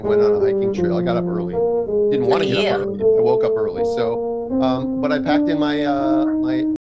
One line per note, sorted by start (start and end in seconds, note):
0.03 0.38 G#3
0.38 0.75 G3
0.77 1.52 F3
1.52 1.86 A#3
1.86 2.23 G#3
2.23 2.98 G3
2.99 3.74 A3
3.76 4.50 A#3
4.50 5.25 C4
5.25 6.00 D4
6.00 6.75 D#4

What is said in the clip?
went on a hiking trail. I got up early didn't want to get up early. I woke up early. So, um, but I packed in my uh, my